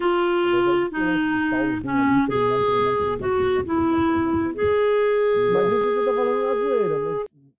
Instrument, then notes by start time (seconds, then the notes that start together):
clarinet
0.00 F4
0.90 D#4
1.84 C#4
2.28 G#4
3.19 F#4
3.65 E4
4.54 G#4